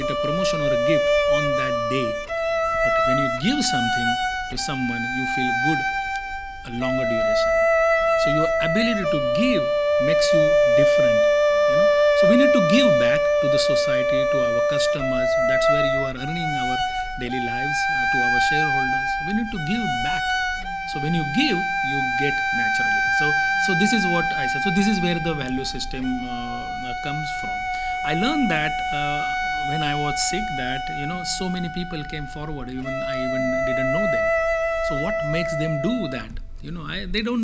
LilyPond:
\new Staff \with { instrumentName = "violin" } { \time 4/4 \tempo 4 = 53 d''2 e''4 fis''4 | g''2 e''2 | d''1~ | d''4~ d''16 e''4 fis''4 g''8.~ |
g''4~ g''16 fis''4 g''4.~ g''16~ | g''2. fis''4~ | fis''1~ | fis''4 e''2. | }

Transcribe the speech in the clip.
it a promotion or a gift on that day. But when you give something to someone you feel good a longer duration. So your ability to give makes you different you know. So we need to give back to the society to our customers. That's where you are earning our daily lives uh, to our shareholders. We need to give back. So when you give you get naturally. So so this is what i said. So this is where the value system uh, uh, comes from. I learned that uh, when i was sick that you know so many people came forward even i even didn't know them. So what makes them do that? You know I, they don't